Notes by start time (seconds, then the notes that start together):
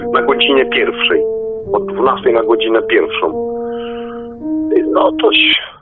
0.00 A#3
1.09 A3
1.65 G3
2.22 A3
3.30 A#3
4.40 D#4